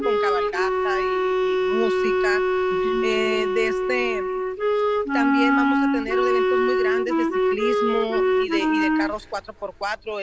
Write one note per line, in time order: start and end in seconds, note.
0.00 0.50 G#4
0.53 4.56 F#4
4.57 5.04 G#4
5.04 6.05 C#4
6.06 7.06 F#4
7.06 7.29 E4
7.29 7.55 F#4
7.56 8.06 G#4
8.09 8.46 F#4
8.47 8.58 E4
8.58 9.08 D#4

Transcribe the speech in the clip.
Con cabalgata y, música. Eh, de este, también vamos a tener eventos muy grandes de ciclismo y de, y de carros 4x4.